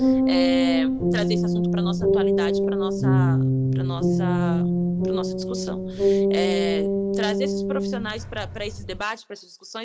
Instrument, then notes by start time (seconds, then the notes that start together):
tuba
0.00 C4
1.00 F3
2.00 G3
3.00 C3
4.00 F3
4.99 F#3
5.98 G3